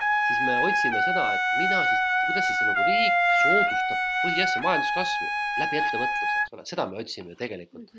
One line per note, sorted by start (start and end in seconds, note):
0.00 0.91 G#5
0.91 2.75 F#5
2.75 3.68 F5
3.68 4.60 F#5
4.62 6.46 G#5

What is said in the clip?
siis me otsime seda, et mida siis, kuidas siis nagu riik soodustab põhiasja majanduskasvu läbi ettevõtluse, eks ole, seda me otsime ju tegelikult mm.